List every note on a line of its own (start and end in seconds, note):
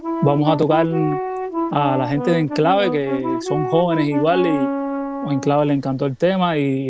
0.00 0.40 E4
0.40 0.61 D4
0.66 0.88 E4
0.88 1.49 F#4
1.49 1.71 E4
1.71 2.13 D4
2.13 2.45 B3
2.48 2.59 D4
2.59 2.76 C#4
2.76 2.98 B3
3.02 3.20 C#4
3.20 3.42 E4
3.42 3.85 F#4
3.85 4.07 E4
4.07 4.27 D4
4.27 5.56 C#4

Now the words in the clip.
vamos a tocar a la gente de Enclave, que son jóvenes igual, y a Enclave le encantó el tema y